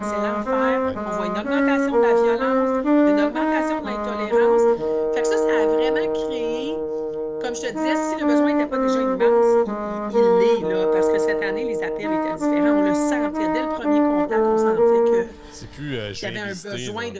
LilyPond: \new Staff \with { instrumentName = "bassoon" } { \time 4/4 \tempo 4 = 126 gis4 c'4 gis4 cis'4 | ais4 c'4 d'4 dis'4 | gis4 ais4 dis2~ | dis1~ |
dis16 dis'4 d'4 c'4 ais8.~ | ais16 gis4 ais4 dis4.~ dis16~ | dis4~ dis16 dis'8. d'2 | dis'4 d'4 a4 ais4 | }